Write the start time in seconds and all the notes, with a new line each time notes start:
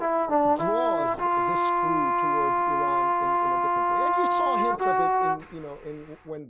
0.00 E4
0.29 D4
0.58 E4
1.18 F4
4.79 F#4